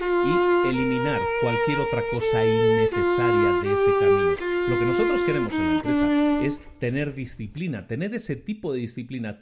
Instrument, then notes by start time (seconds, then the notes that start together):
violin
0.00 F4
0.72 A#4
2.19 A4
2.92 F4
3.64 G4
4.40 F4
5.50 D#4
5.83 D4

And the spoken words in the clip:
y eliminar cualquier otra cosa innecesaria de ese camino. Lo que nosotros queremos en la empresa es tener disciplina, tener ese tipo de disciplina,